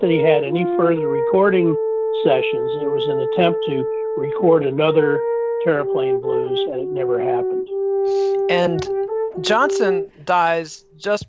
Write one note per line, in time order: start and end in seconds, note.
0.00 0.45 A#4
0.45 0.93 F4
0.93 1.41 A#4
1.43 4.78 A4
4.78 5.74 A#4
5.75 6.22 G4
6.22 6.45 A4
6.45 6.69 G4
6.73 7.66 F#4
7.66 8.62 G4
8.65 8.85 F#4
8.85 9.07 G4
9.07 9.31 A4
9.34 9.58 F#4
9.60 10.08 G4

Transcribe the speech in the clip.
that he had any further recording sessions, it was an attempt to record another Terraplane Blues, and it never happened. And Johnson dies just